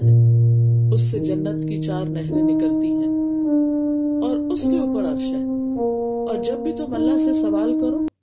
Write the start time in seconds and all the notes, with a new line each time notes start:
0.00 A#2
1.13 D#3
2.31 D#4
3.44 D4
4.62 C4
5.75 A#3
6.92 D#4